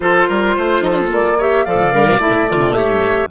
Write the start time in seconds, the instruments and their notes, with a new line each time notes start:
0.00 bassoon F3, clarinet F4, oboe A4, flute C5
0.28 bassoon G3, oboe A#4
0.56 bassoon A3, oboe C5
0.82 bassoon F3, oboe A4
1.11 bassoon A#3, flute D5
1.38 clarinet G4, oboe C#5, flute E5
1.65 bassoon F3, clarinet A4, oboe D5, flute F5
1.92 bassoon G3, clarinet A#4
2.18 bassoon A3, clarinet E4, flute E5
2.48 clarinet F4, flute D5
2.73 clarinet G4, oboe C#5, flute E5